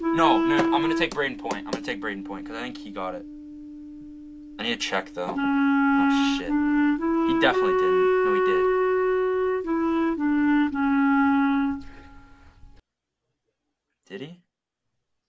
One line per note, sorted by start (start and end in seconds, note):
0.00 1.07 E4
1.07 5.33 D4
5.33 6.40 C#4
6.46 6.98 D4
6.98 7.50 E4
7.50 9.63 F#4
9.63 10.16 E4
10.16 10.69 D4
10.70 11.78 C#4